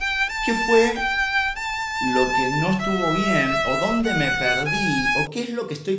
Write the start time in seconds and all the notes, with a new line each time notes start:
0.00 G5
0.29 A5
0.95 G5
1.55 A5
2.78 E5
4.04 F#5
4.65 G#5